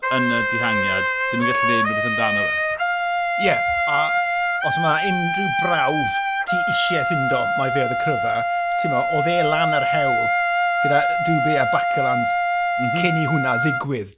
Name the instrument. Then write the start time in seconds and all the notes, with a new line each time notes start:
trumpet
0.02 C5
1.40 C#5
1.84 D#5
2.78 F5
4.60 G5
6.46 F5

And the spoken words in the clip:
yn y dihangiad, ddim yn gallu gwneud unrhyw beth amdano fe. Ie, yeah, a os mae unrhyw brawf ti eisiau ffindo, mae fe oedd y cryfa, ti'n ma, oedd e lan ar hewl gyda Dwbe a Bacalans mm -hmm. cyn i hwnna ddigwydd.